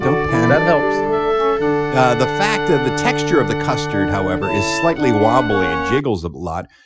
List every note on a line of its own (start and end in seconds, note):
0.00 0.27 D3
0.00 0.27 F#4
0.00 5.20 A4
0.00 1.07 D5
0.28 0.51 E3
0.28 0.53 E4
0.51 0.78 F#3
0.51 1.34 D4
0.80 1.06 G3
1.06 1.58 A3
1.06 1.60 E5
1.35 1.57 C#4
1.57 3.86 D3
1.57 4.39 D4
1.57 4.41 F#5
3.91 4.42 D4
4.41 4.96 C#4
4.41 4.96 E4
4.41 4.94 A5
4.95 5.49 D4
4.95 6.00 F#5
5.20 5.47 B4
5.49 6.00 A#3
5.49 6.00 C#4
5.49 6.00 C#5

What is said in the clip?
Don't panic. That helps. Uh, the fact of the texture of the custard, however, is slightly wobbly. It jiggles a lot.